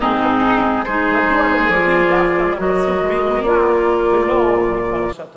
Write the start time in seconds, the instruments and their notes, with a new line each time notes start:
0.00 bassoon G#2, clarinet C4, oboe D#4, flute G#4
0.84 bassoon G#3, clarinet D#4, oboe G#4, flute C5
1.68 bassoon F3, clarinet F4, flute D5
2.57 bassoon F#3, clarinet F#4, oboe A#4, flute D#5
3.02 bassoon G#3
3.41 bassoon A#3, clarinet F4, flute D5
4.27 bassoon A#2